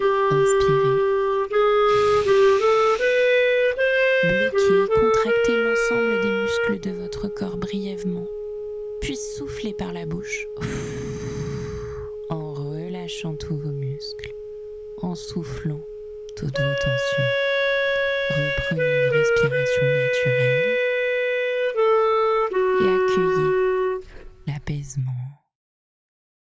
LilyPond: \new Staff \with { instrumentName = "clarinet" } { \time 4/4 \tempo 4 = 80 g'2 gis'4 g'8 a'8 | b'4 c''4 g'8 a'8 ais'4~ | ais'4 gis'2.~ | gis'1~ |
gis'1~ | gis'2 cis''2~ | cis''4 b'8 ais'8 b'2~ | b'4 a'4 fis'2 | }